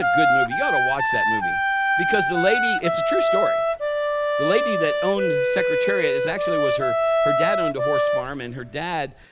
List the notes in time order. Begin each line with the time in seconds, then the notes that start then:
0.00 F5
0.49 G5
0.97 A5
1.40 G5
2.33 F#5
2.82 E5
3.79 D5
5.16 B4
6.35 D5
6.79 E5
7.77 D5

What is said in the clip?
a good movie. You ought to watch that movie because the lady, it's a true story. The lady that owned Secretariat is actually was her, her dad owned a horse farm and her dad